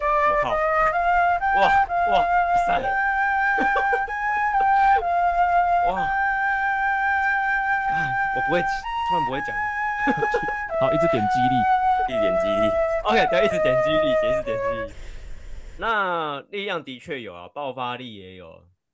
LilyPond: \new Staff \with { instrumentName = "flute" } { \time 4/4 \tempo 4 = 129 d''4 dis''4 f''4 g''4 | f''2 g''2~ | g''8. gis''4 g''4 f''4~ f''16~ | f''8. g''2.~ g''16~ |
g''2. ais''4 | gis''2. e''4 | fis''2 e''2 | fis''8 e''8 dis''2 cis''4 | }